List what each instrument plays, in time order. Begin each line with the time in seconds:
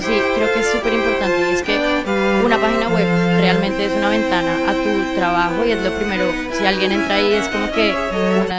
0.00 cello E4, viola G4, violin C5 G5
0.41 cello F4, viola A4, violin F5
0.64 violin D5
0.80 cello E4, viola G4, violin C5 G5
1.22 cello F4, viola F4, violin A5
1.63 cello B3, viola D4, violin D5 G5
2.04 cello G3, viola G4, violin B4 F5
2.45 cello C4, violin C5 E5
2.85 cello F3, viola A4, violin F5
3.64 cello C4, viola E4, violin G5
5.46 cello B3
5.68 cello A3, violin F#5
6.08 cello B3, viola D#4, violin B4
6.49 cello E4, viola E4, violin G#5
6.71 cello D#4, viola F#4
6.90 cello C#4, viola E4, violin E5
7.08 cello B3, viola D#4
7.30 cello A#3, viola C#4, violin F#5
7.50 cello C4, viola D#4, violin D#5
7.69 cello C#4, viola E4, violin E5
7.89 viola G#4, violin C#5
8.10 cello F#3, viola A4, violin D#5
8.31 violin E5
8.47 violin F#5